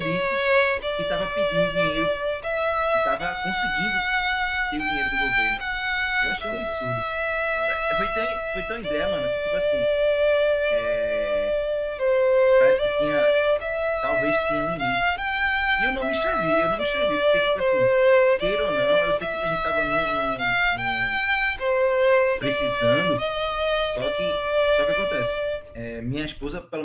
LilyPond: \new Staff \with { instrumentName = "violin" } { \time 4/4 \tempo 4 = 75 cis''4 d''2 e''4 | fis''2 g''4 fis''4 | e''2. d''4~ | d''2. c''4 |
d''4 e''4. f''8 g''4 | e''4 d''4 c''4 d''4 | e''4. f''8 g''4 c''4 | d''4 dis''4 d''2 | }